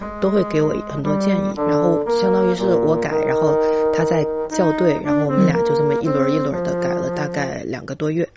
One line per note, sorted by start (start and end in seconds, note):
0.00 1.03 G#3
1.03 1.54 G3
1.55 2.05 D3
2.05 2.56 A#3
2.57 3.08 A#2
3.08 4.49 D#3
4.50 5.01 D#4
5.04 5.28 D4
5.28 5.52 C4
5.52 6.03 A#3
6.04 6.50 C4
6.50 7.53 F3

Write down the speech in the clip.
都会给我很多建议。然后相当于是我改，然后他在校对，然后我们俩嗯就这么一轮一轮的改了大概两个多月。